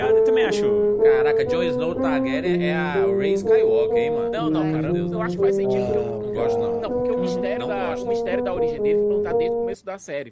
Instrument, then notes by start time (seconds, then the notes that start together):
tuba
0.00 A3
0.48 G#3
0.98 A3
1.46 B3
1.95 C4
2.43 F3
2.93 G3
3.44 A3
3.89 A#3
4.36 D#3
4.87 F3
5.37 G3
5.87 G#3
6.37 A#3
6.88 B3
8.06 A#3
8.30 B3
8.56 A#3
8.77 G#3
9.29 A#3